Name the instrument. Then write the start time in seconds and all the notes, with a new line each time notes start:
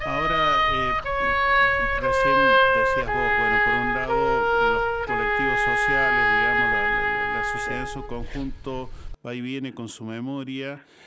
oboe
0.00 D#5
1.04 C#5
2.02 C5
3.06 G#4
4.08 A#4
5.07 G#4